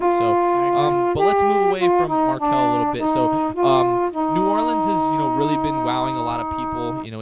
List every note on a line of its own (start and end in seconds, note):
0.00 1.16 F4
1.16 1.74 G4
1.77 2.06 F4
2.06 2.35 D#4
2.37 2.96 D4
2.96 3.53 D#4
3.53 4.10 F4
4.10 7.05 D#4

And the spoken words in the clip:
So, I agree. um, but let's move away from Markelle a little bit. So, um, New Orleans has you know really been wowing a lot of people you know